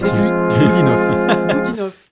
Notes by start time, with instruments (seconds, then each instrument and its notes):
0.00 tuba F3, trombone G#3, horn C4, trumpet F4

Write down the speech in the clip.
C'est du du Goodinoff. Goodinoff.